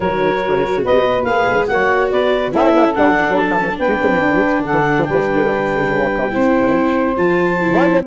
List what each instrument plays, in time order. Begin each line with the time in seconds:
0.00 tuba F#3, viola F#4, saxophone A#4, clarinet C#5
0.83 tuba B3, saxophone B4, clarinet D#5
1.24 tuba A#3, viola G#4, clarinet F5
1.47 tuba G#3
1.67 tuba A#3, viola F#4, saxophone C#5, clarinet F#5
2.10 tuba B3, saxophone B4, clarinet D5
2.51 tuba C#4, viola E4, saxophone A4, clarinet E5
2.94 viola D4, tuba D4, clarinet F#5
3.36 tuba F#3, clarinet A5
3.59 viola C#4
3.71 viola D4
3.78 tuba B3, saxophone B4, clarinet G5
4.02 tuba C4
4.22 tuba D4
4.64 tuba D3, saxophone A4, clarinet F#5
5.04 tuba G3, saxophone B4, clarinet G5
6.30 tuba C4, viola E4, saxophone C5
7.16 tuba F3, viola F4, clarinet A5
7.61 viola E4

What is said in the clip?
minutos para receber a diligência, vai gastar o deslocamento 30 minutos, que eu estou considerando que seja um local distante, vai